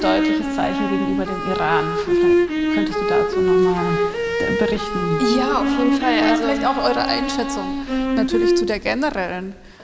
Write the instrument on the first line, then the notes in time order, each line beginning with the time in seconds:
viola
0.00 D#4
0.40 C#4
1.25 G#4
2.06 F4
2.48 D#4
2.91 G#4
3.32 F#4
3.76 G#4
4.13 A#4
4.77 G#4
5.57 C#4
6.00 D#4
6.41 C#4
7.86 C4
8.30 F4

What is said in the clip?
deutliches Zeichen gegenüber dem Iran. Vielleicht könntest du dazu nochmal berichten. Ja, auf jeden Fall. Oder also vielleicht auch eure Einschätzung natürlich zu der generellen,